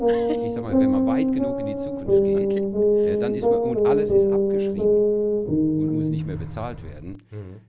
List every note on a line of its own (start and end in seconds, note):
0.00 0.68 A#3
0.71 1.37 C4
1.37 2.05 C#4
2.07 2.73 G3
2.73 3.41 G#3
3.42 3.74 A#3
3.74 4.08 G#3
4.08 4.77 G3
4.77 5.45 G#3
5.47 6.15 D#3